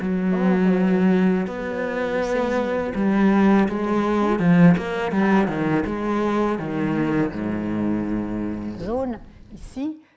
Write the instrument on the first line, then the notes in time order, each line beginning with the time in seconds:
cello
0.00 F#3
1.46 B3
2.95 G3
3.68 G#3
4.39 F3
4.77 A#3
5.11 G3
5.47 D#3
5.85 G#3
6.59 D#3
7.32 G#2